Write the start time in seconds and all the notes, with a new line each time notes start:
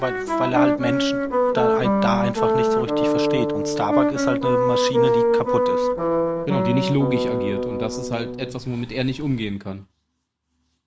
0.00 F#4
0.26 E4
0.53 D4
0.78 C#4
1.30 B3
1.53 A3
1.82 G3
2.33 A3
2.85 D3
3.88 D4
4.13 C#4
4.41 B3
4.92 A#3
5.43 B3
5.96 E3
6.48 F#3
6.97 B2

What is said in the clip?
weil, weil er halt Menschen da, ein, da einfach nicht so richtig versteht. Und Starbuck ist halt eine Maschine, die kaputt ist. Genau, die nicht logisch agiert. Und das ist halt etwas, womit er nicht umgehen kann.